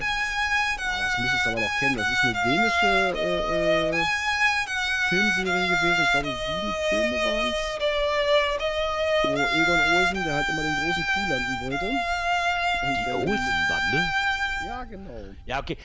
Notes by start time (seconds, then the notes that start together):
0.00 G#5
0.78 F#5
1.56 G#5
1.97 F#5
2.33 F5
3.14 D#5
3.92 G#5
4.66 F#5
5.45 F5
6.23 D#5
7.80 D5
8.59 D#5
9.35 F5
10.14 G5
11.71 F5
13.26 G5